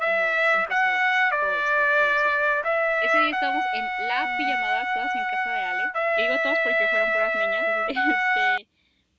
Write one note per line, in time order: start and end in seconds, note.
0.00 0.66 E5
0.70 1.31 F#5
1.31 2.63 D5
2.64 3.30 E5
3.31 5.94 F#5
5.94 7.92 E5
7.95 8.58 F#5